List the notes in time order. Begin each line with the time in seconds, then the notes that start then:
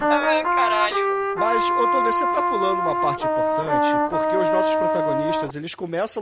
0.00 D4
0.21 D#4
0.44 F4
0.91 G4
1.37 F4
3.20 D#4
3.66 D4
4.11 D#4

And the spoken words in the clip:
Ai, caralho. Mas, ô Douglas, você tá pulando uma parte importante, porque os nossos protagonistas, eles começam